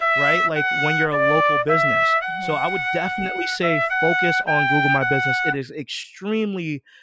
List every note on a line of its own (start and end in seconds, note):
0.00 0.53 E5
0.54 1.10 F#5
1.11 1.67 D5
1.67 2.21 E5
2.21 3.60 F#5
3.61 3.89 E5
3.89 4.44 F#5
4.46 5.00 G5
5.00 5.56 F#5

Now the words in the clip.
right? Like when you're a local business. Mm-hmm. So I would definitely say focus on Google My Business. It is extremely